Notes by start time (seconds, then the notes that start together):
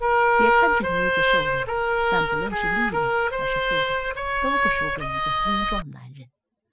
0.00 A#4
0.82 C5
1.67 A#4
2.51 G#4
2.92 A#4
3.31 C5
4.15 C#5
4.99 D#5